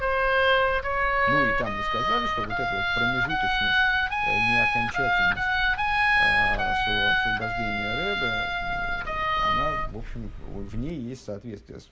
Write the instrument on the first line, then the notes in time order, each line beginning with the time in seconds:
oboe
0.00 C5
0.83 C#5
1.64 D#5
2.49 F5
3.28 F#5
4.09 G#5
4.94 F5
5.36 F#5
5.77 G#5
6.58 F#5
7.40 F5
9.05 D#5